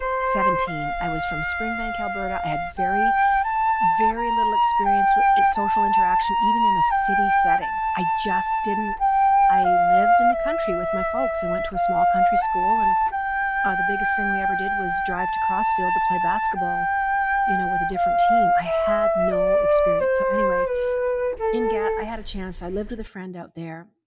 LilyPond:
\new Staff \with { instrumentName = "flute" } { \time 4/4 \tempo 4 = 87 c''4 f''2. | g''4 a''4 ais''4 g''4 | a''4 ais''4 g''4 a''4~ | a''4 g''4 f''4 e''4~ |
e''4 f''4 a''4 g''4~ | g''2 a''2 | g''2 f''4 e''4 | d''4 c''4 b'4 a'4 | }